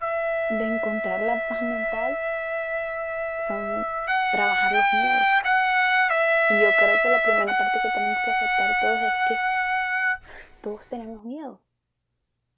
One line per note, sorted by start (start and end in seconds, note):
0.00 4.07 E5
4.07 4.74 F#5
4.74 5.42 G5
5.44 6.10 F#5
6.10 7.46 E5
7.47 10.20 F#5